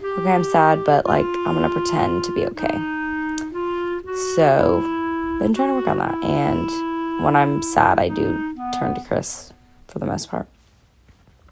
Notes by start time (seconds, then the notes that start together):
0.00 G4
1.03 F4
2.54 D#4
3.51 F4
4.03 F#4
4.53 E4
5.52 F#4
6.02 E4
8.05 D#4
8.54 B3